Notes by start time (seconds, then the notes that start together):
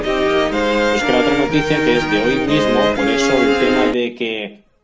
0.00 C4 D#4 G4 D#5
0.26 A#3
0.50 G#3 C5 F5
1.00 A#3 D4 A#4
1.48 D#3 D#4 G5
2.47 G#3 C5 D#5
2.95 C#4 G#4 F5
3.45 C4
3.59 D#4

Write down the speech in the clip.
Pero es que la otra noticia que es de hoy mismo, por eso el tema de que